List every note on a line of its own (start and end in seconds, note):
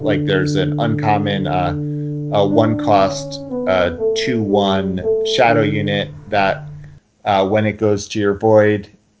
0.00 2.48 D3
2.48 2.98 D4
3.00 3.49 C#4
3.49 3.98 B3
3.98 4.47 A3
4.47 4.97 G3
5.02 5.45 A3
5.45 5.95 D3